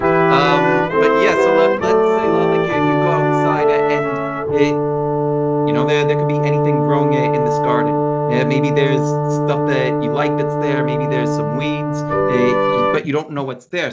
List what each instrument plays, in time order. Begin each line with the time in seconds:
0.00 tuba E3, trombone E4, horn G4, trumpet B4
0.42 trombone D4, horn F#4
0.88 tuba A3, trombone C4, horn E4, trumpet C5
1.33 tuba G3, trombone B3
1.79 tuba F#3, trombone A3, horn A4, trumpet D5
2.23 tuba E3, horn G4
2.70 tuba D3, trombone D4, horn F#4
3.55 tuba A3, trumpet E5
3.62 horn A4
4.02 trombone C#4
4.47 tuba D3, trombone D4, trumpet F#5
12.08 tuba G3, horn B4, trumpet D5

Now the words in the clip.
um but yeah so let, let's say like you, you go outside and it you know, there there could be anything growing in this garden. Maybe there's stuff that you like that's there. Maybe there's some weeds, uh, but you don't know what's there.